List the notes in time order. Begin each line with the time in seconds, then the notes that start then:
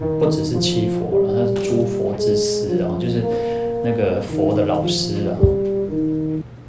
0.00 D#3
0.54 F3
1.10 G3
2.16 G#3
2.68 F3
3.21 A#3
4.29 D#3
4.82 F3
5.38 G3
5.87 D#3